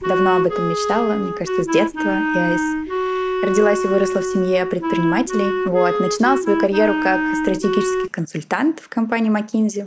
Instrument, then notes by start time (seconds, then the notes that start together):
clarinet
0.01 F#4
0.47 G#4
1.44 F#4
1.65 E4
1.94 D#4
2.86 F#4
4.79 E4
5.26 F#4
5.71 G#4
6.20 F#4
6.43 E4
6.70 D#4
7.59 F#4